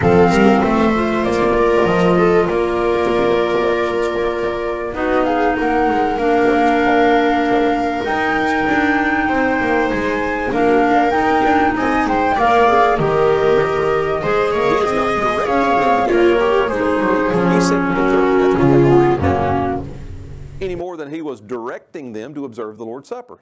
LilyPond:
<<
  \new Staff \with { instrumentName = "flute" } { \time 4/4 \tempo 4 = 97 f''4 e''4 d''4 dis''4 | d''1 | dis''8 f''8 fis''4 f''2~ | f''4 g''2. |
gis''4 f''4 g''4 gis''8 g''8 | f''4 dis''2.~ | dis''4 f''4 cis''4 c''4 | cis''4 ais'4 gis'4 fis'4 | }
  \new Staff \with { instrumentName = "viola" } { \time 4/4 a'8 ais'8 c''4. ais'4 a'8 | ais'1 | fis'8 gis'8 ais'2.~ | ais'2. c''4~ |
c''4 ais'2 dis''8 c''8 | d''4 ais'2 c''8 cis''8 | dis''4 cis''4 f'8 g'8 gis'4~ | gis'4 fis'4 f'4 cis'4 | }
  \new Staff \with { instrumentName = "clarinet" } { \time 4/4 c'4. f'2~ f'8~ | f'1 | dis'2 d'2~ | d'4 dis'2.~ |
dis'4 d'4 dis'2 | ais'8 gis'8 g'2 gis'4~ | gis'2 ais'4 dis'4 | cis'2~ cis'8 b8 ais4 | }
  \new Staff \with { instrumentName = "double bass" } { \time 4/4 f8 g8 a4 ais4 f4 | ais1 | b4 ais8 gis8 ais2~ | ais4 dis'4 d'4 c'8 ais8 |
gis4 ais4 dis'8 d'8 c'8 gis8 | ais4 dis2 gis8 ais8 | c'8 gis8 cis'8 c'8 ais4 gis8 fis8 | f4 fis4 cis4 fis,4 | }
>>